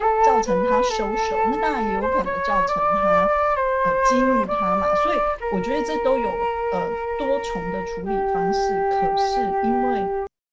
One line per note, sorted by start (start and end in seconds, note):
0.00 0.45 A4
0.46 0.90 B4
0.90 2.01 A4
2.01 2.23 C5
2.24 2.68 C#5
2.68 3.56 D5
3.56 4.45 C5
4.47 5.36 D5
5.40 8.04 A#4
8.04 10.27 G4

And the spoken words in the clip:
造成他收手，那当然也有可能造成他呃激怒他嘛。所以我觉得这都有呃。多重的处理方式，可是因为